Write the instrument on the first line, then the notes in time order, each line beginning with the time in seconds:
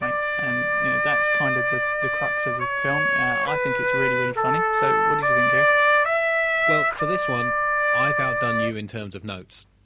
trumpet
0.01 D5
2.59 C#5
3.46 B4
4.36 A4
5.22 D5
6.05 E5
6.98 D5